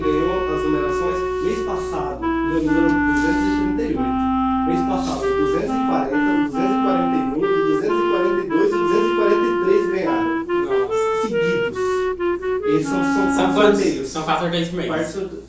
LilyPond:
\new Staff \with { instrumentName = "clarinet" } { \time 4/4 \tempo 4 = 138 fis'1~ | fis'4 e'4 d'2~ | d'4 c'2. | g'4 c'4 d'4 c'4~ |
c'4 g'4 f'4. e'8 | f'2. e'4 | f'8 g'8 a'4 ais'4 fis'4 | f'8 fis'8 gis'8 cis'2~ cis'8 | }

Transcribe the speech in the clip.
ganhou as numerações. Mês passado, o meu número 238. Mês passado, o 240, o 241, o 242 e o 243 ganharam. Nossa. Seguidos. Esses são, são, São quatro quantos? sorteios. São quatro sorteios por mês. Quatro,